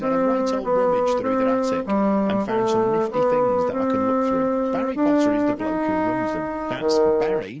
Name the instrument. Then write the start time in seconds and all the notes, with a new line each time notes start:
bassoon
0.00 C4
0.63 B3
1.21 C4
1.86 G3
2.47 A3
3.11 B3
3.71 C4
4.95 D4
5.58 D#4
6.79 D#3